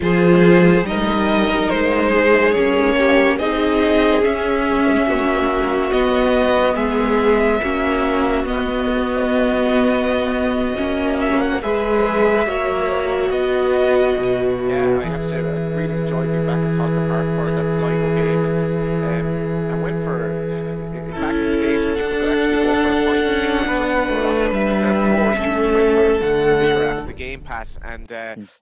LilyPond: <<
  \new Staff \with { instrumentName = "violin" } { \time 4/4 \tempo 4 = 71 c''4 dis''4 c''4 cis''4 | dis''4 e''2 dis''4 | e''2 dis''2~ | dis''4~ dis''16 e''16 fis''16 e''2 dis''16~ |
dis''4~ dis''16 e''2~ e''8.~ | e''1~ | e''2 fis''2~ | fis''4 e''2 fis''4 | }
  \new Staff \with { instrumentName = "violin" } { \time 4/4 gis'4 ais'4. gis'4 g'8 | gis'2 fis'2 | gis'4 fis'2.~ | fis'4.~ fis'16 b'4 cis''4 b'16~ |
b'1~ | b'1~ | b'4 a'2. | b'2 a'2 | }
  \new Staff \with { instrumentName = "viola" } { \time 4/4 f'4 dis'2 cis'4 | dis'4 cis'2 b4~ | b4 cis'4 b2~ | b8. cis'4 gis'4 fis'4~ fis'16~ |
fis'4.~ fis'16 gis'2~ gis'16~ | gis'1~ | gis'4 e'4 d'2~ | d'2 cis'4 a4 | }
  \new Staff \with { instrumentName = "cello" } { \time 4/4 f4 g4 gis4 ais4 | c'4 cis'4 ais4 b4 | gis4 ais4 b2~ | b8. ais4 gis4 ais4 b16~ |
b8. b,4 e2~ e16~ | e1~ | e4 cis'4 d'4. cis'8 | b8 a8 g4 a4 d4 | }
>>